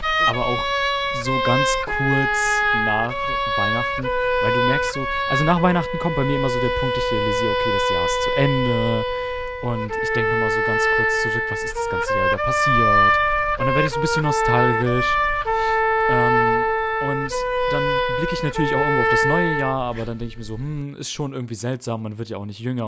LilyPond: \new Staff \with { instrumentName = "oboe" } { \time 4/4 \tempo 4 = 97 dis''8 cis''4. c''4 gis'4~ | gis'4 cis''4. b'4. | cis''4 b'2.~ | b'1 |
a'2. ais'8 c''8 | d''2 c''8 ais'8 a'4 | d''4 a'2. | b'2 a'2 | }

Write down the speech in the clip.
Aber auch so ganz kurz nach Weihnachten, weil du merkst so, also nach Weihnachten kommt bei mir immer so der Punkt, ich realisiere, okay, das Jahr ist zu Ende. Und ich denke nochmal so ganz kurz zurück, was ist das ganze Jahr über passiert? Und dann werde ich so ein bisschen nostalgisch. Ähm, und dann blicke ich natürlich auch irgendwo auf das neue Jahr, aber dann denke ich mir so, hm, ist schon irgendwie seltsam, man wird ja auch nicht jünger.